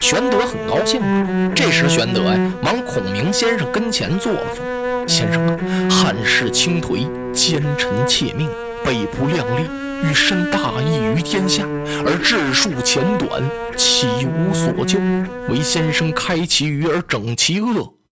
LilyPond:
\new Staff \with { instrumentName = "cello" } { \time 4/4 \tempo 4 = 118 b4 a4 g8 fis8 e4 | fis4 b2. | ais4 b4 e4 fis4 | b,2. b4 |
ais2 b4 cis'4 | d'4 a4 d2 | d'8 cis'8 b4 ais4 b4 | e4 fis4 b2 | }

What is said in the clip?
玄德很高兴啊。这时，玄德呀，往孔明先生跟前坐了坐。先生啊，汉室倾颓，奸臣窃命，背不量力，欲伸大义于天下，而治数浅短，岂无所救？为先生开其愚而整其恶，